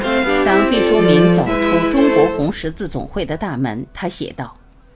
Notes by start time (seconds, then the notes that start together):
0.00 A3 C4 C5 F5
0.22 B3 D4 G4
0.45 C4 E4 E5
0.71 F4 A4 D5
0.98 F3
1.44 G#3 E4 B4 E5
1.92 A3 A4 C5